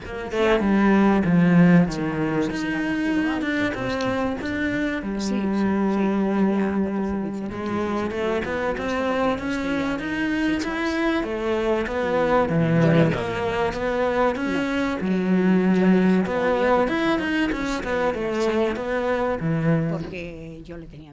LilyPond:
\new Staff \with { instrumentName = "cello" } { \time 4/4 \tempo 4 = 96 ais8 a8 g4 f4 dis4 | dis'4. d'8 c'4 d'4 | g1 | gis4 a8 b8 c'4 cis'4 |
dis'4 e'4 a4 b4 | e4 ais4 b4 cis'4 | fis2 b4 e'8 dis'8 | cis'8 b8 a4 b4 e4 | }